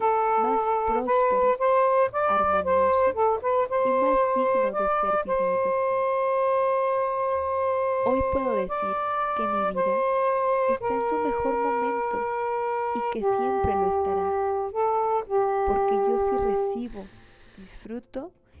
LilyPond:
\new Staff \with { instrumentName = "saxophone" } { \time 4/4 \tempo 4 = 114 a'2 b'4 c''4 | d''4 c''4 a'8 b'8 c''4~ | c''4 d''4 c''2~ | c''1~ |
c''8 d''2 c''4.~ | c''8 ais'2.~ ais'8~ | ais'4 g'2. | a'4 g'2. | }